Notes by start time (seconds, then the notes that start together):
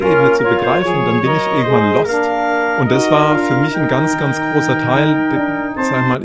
0.00 A#3 C#4 F4 A#4
0.37 F4 A#4 C#5
0.63 C5
0.80 F3 G#4 C#5
1.21 F#3 A#4 D#5
1.63 G#3 G#4 C5
2.04 A#3 D4 A#4 F5
2.85 D#4 F#4 D#5
3.28 D4 F4 F5
3.70 D#4 G5
4.10 D#3
4.92 D#4
5.34 D4
5.75 C4 C5 A5